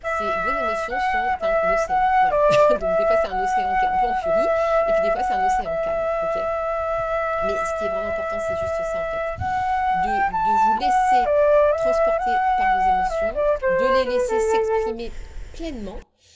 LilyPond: \new Staff \with { instrumentName = "flute" } { \time 4/4 \tempo 4 = 128 e''2 fis''4 e''4 | fis''4 d''4 e''4 fis''4~ | fis''4 e''2 fis''4 | e''1~ |
e''1 | fis''4. g''8 a''4 fis''4 | d''4 e''4 fis''2 | e''8 d''8 c''4 b'8 a'4. | }